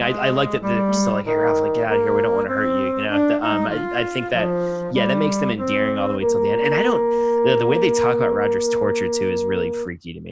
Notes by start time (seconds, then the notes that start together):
0.00 G#3
0.61 G3
1.25 D#3
1.88 A#3
2.46 C4
3.10 D4
3.41 D#4
3.70 F4
4.33 F3
4.93 G3
5.57 C4
6.19 A#3